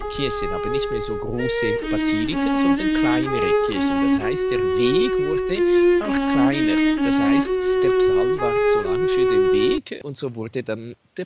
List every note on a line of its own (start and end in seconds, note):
0.00 1.38 G#4
1.38 1.82 A#4
1.82 2.29 D#4
2.33 2.77 C#4
2.77 3.23 D#4
3.25 3.71 G#4
3.73 4.20 C#4
4.20 5.55 F#4
5.55 6.02 F4
6.05 6.51 C#4
6.52 6.97 D#4
6.97 7.43 C#4
7.45 8.38 F#4
8.38 8.84 G#4
8.84 9.77 F#4